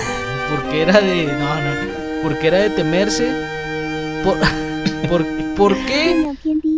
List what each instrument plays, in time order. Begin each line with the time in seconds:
0.00 tuba B3, cello G4, viola D5, violin G5
0.62 tuba C4, viola C5, violin D#5
1.24 tuba D4, cello F4, viola A#4, violin F5
1.87 cello D#4, tuba D#4, violin G5
3.14 tuba D#3
5.01 tuba D#4
5.64 tuba C4, viola C5
5.96 violin G#5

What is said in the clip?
porque era de. No, no. Porque era de temerse. Por, por, ¿por qué?